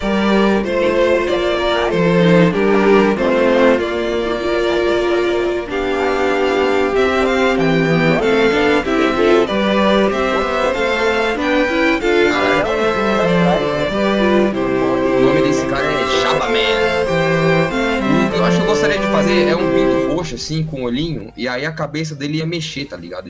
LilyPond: <<
  \new Staff \with { instrumentName = "violin" } { \time 4/4 \tempo 4 = 95 d''4 c''4 d''4 c''4 | ais'4 c''4 d''2~ | d''4 f''2 e''8 f''8 | g''4 f''4 e''4 d''4 |
e''4 f''4 g''4 f''4 | e''4 d''2 c''4~ | c''4 e''4 f''4 g''4 | f''8 e''8 d''2 c''4 | }
  \new Staff \with { instrumentName = "violin" } { \time 4/4 ais'4 c''4. ais'8 a'4 | g'4 f'2 ais'4~ | ais'4 g'2.~ | g'4 a'4 g'8 a'8 b'4 |
c''2 b'4 a'8 b'8 | c''2 b'4 g'4~ | g'4 c''2.~ | c''2 b'4 g'4 | }
  \new Staff \with { instrumentName = "viola" } { \time 4/4 g'4 f'2~ f'8 dis'8 | d'4 c'4 ais4 f'4~ | f'4 d'2 c'4~ | c'8 b8 c'8 d'8 e'8 f'8 g'4~ |
g'4 a'4 d'8 e'8 f'8 g'8 | a'2 g'8 f'8 e'4~ | e'4 g'4 a'4 g'4 | c'4 a'4 g'8 f'8 e'4 | }
  \new Staff \with { instrumentName = "cello" } { \time 4/4 g4 a4 ais4 f4 | g4 a4 ais2~ | ais4 b2 c'4 | e4 a8 b8 c'4 g4 |
c'8 b8 a4 b8 cis'8 d'4 | a8 g8 f8 d8 g4 c4~ | c4 c'8 b8 a4 e4 | a8 g8 f8 d8 g4 c4 | }
>>